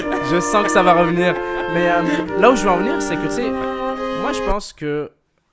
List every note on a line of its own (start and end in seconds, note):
0.00 0.56 D4
0.00 1.68 F4
0.00 1.13 A#4
0.00 1.13 D5
0.56 1.13 D#4
1.13 1.70 F4
1.13 2.27 A4
1.13 2.26 C5
1.68 2.27 F3
1.68 2.25 D#4
2.26 3.40 G3
2.26 3.41 D4
2.26 3.96 G4
2.26 3.40 A#4
3.40 4.52 C4
3.40 3.97 C4
3.40 4.52 D#5
3.96 4.52 G#4
3.96 4.52 C5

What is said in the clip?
Je sens que ça va revenir. Mais euh, là où je veux en venir, c'est que, tu sais, Ouais. moi, je pense que